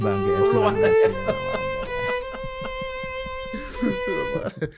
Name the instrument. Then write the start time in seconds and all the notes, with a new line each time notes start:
viola
0.00 G4
0.74 A4
1.11 C5
1.86 B4
2.22 C5
3.74 B4